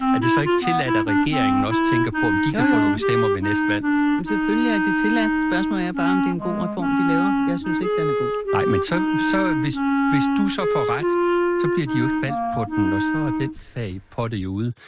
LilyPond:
\new Staff \with { instrumentName = "clarinet" } { \time 4/4 \tempo 4 = 142 c'8 e'8 f'8 b8 e'8 d'8 c'4 | e'4 dis'4 d'4 g'4 | dis'4 d'4 dis'2~ | dis'2 cis'4 gis4 |
cis'2 dis'8 gis'4. | g'4 dis'2 cis'4~ | cis'4 gis'4 f'2 | dis'4 ais4 dis'2 | }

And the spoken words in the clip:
Er det så ikke tilladt, at regeringen også tænker på, om de Jo, kan få jo. nogle stemmer ved næste valg? Men selvfølgelig er det tilladt. Spørgsmålet er bare, om det er en god reform, de laver. Jeg synes ikke, den er god. Nej, men så, så hvis, hvis du så får ret, så bliver de jo ikke valgt på den, og så er den sag på det jo ude.